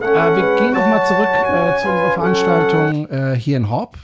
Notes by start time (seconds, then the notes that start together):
0.00 A3 C#4 A4 F#5
0.37 G#3 B4
0.71 F#3 F#4 C#5 A5
1.44 C#4 G#5
1.83 F4 B4
2.18 F#3 C#4 A4 F#5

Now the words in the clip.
Äh, wir gehen noch mal zurück äh, zu unserer Veranstaltung äh, hier in Horb.